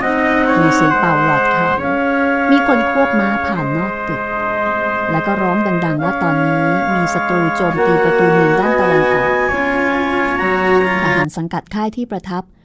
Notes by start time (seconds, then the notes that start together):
0.00 C4 D#4 D#5 F#5
0.46 C#5
0.89 G#3 G#4 C5
1.77 C#4 C#5 F5
2.67 C#3
3.56 G#3 C5 D#5
5.97 C#4 C#5 F5
6.87 G#3
7.74 A#3 F#4 F#5
8.61 B3 D#5 G#5
9.48 C#4 F4 C#5
10.37 F#3 F#4 A#5
10.84 F4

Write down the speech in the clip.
มีเสียงเป่าหลอดเขามีคนควบม้าผ่านนอกตึกแล้วก็ร้องดัง ๆ ว่าตอนนี้มีศัตรูโจมตีประตูเมืองด้านตะวันออกทหารสังกัดค่ายที่ประทับ